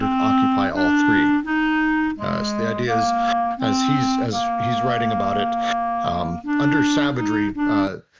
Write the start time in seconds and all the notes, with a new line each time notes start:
0.00 C4
0.73 D4
1.43 D#4
2.15 G#3
2.86 A#3
3.57 C4
4.30 A#3
6.44 D4
7.15 D#4
7.54 D4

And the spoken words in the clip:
to occupy all three. Uh, so the idea is, as he's as he's writing about it, um, under savagery, uh,